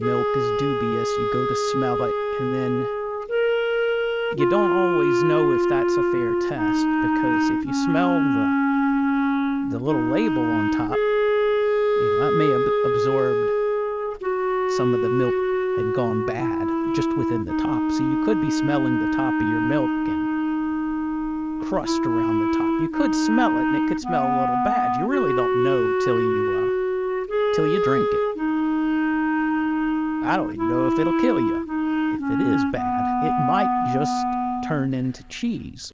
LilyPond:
\new Staff \with { instrumentName = "clarinet" } { \time 4/4 \tempo 4 = 55 gis'2. ais'4 | f'2 dis'4 cis'4~ | cis'4 dis'4 gis'2~ | gis'4 fis'2 e'4 |
dis'1 | e'4 dis'4 b4 fis'4~ | fis'4 gis'4 dis'2 | e'4 dis'8 cis'8 b2 | }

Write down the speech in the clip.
milk is dubious, you go to smell it and then you don't always know if that's a fair test because if you smell the the little label on top, you know, that may have absorbed some of the milk had gone bad just within the top. So you could be smelling the top of your milk and crust around the top. You could smell it and it could smell a little bad. You really don't know till you uh till you drink it. I don't even know if it'll kill you. If it is bad, it might just turn into cheese